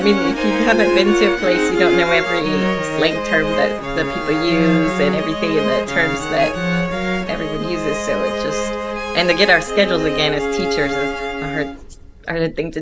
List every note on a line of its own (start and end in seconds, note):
0.00 0.70 A#3
0.00 0.35 C#4
0.00 0.35 C#5
0.00 0.34 F#5
0.35 0.69 D#4
0.35 1.02 C5
0.35 1.04 G#5
0.69 1.03 G#3
0.69 1.38 F4
1.02 1.38 A#3
1.02 1.37 C#5
1.02 1.73 F#5
1.39 1.74 C4
1.39 1.72 D#4
1.39 2.04 G#4
1.72 2.08 C#4
1.72 2.06 F4
1.72 2.42 F5
2.04 2.43 A#3
2.04 2.24 F#4
2.04 3.08 C#5
2.25 2.42 G#4
2.43 2.77 F#3
2.43 3.12 A#4
2.43 3.81 D#5
2.77 3.09 D#3
3.09 3.78 G#3
3.09 6.91 G#4
3.09 3.78 C5
3.80 4.14 C#3
3.80 5.53 C#5
3.80 5.17 F5
4.15 4.48 D#3
4.48 4.83 F3
4.86 5.20 F#3
5.17 5.87 G#3
5.17 5.86 D#5
5.54 5.86 C5
5.86 6.19 C#3
5.86 7.58 C#5
5.86 6.20 F5
6.19 6.54 D#3
6.19 6.37 F#5
6.38 6.53 G#5
6.53 6.89 F3
6.53 6.87 F#5
6.91 7.25 F#3
6.91 7.25 A#4
6.91 7.25 F5
7.26 9.65 G#3
7.26 10.36 G#4
7.26 8.95 D#5
7.60 9.65 C5
8.95 9.64 G#5
9.65 10.32 C4
9.65 11.72 G#4
9.65 10.36 D#5
10.32 11.70 C#4
10.32 11.75 C#4
10.38 11.76 F5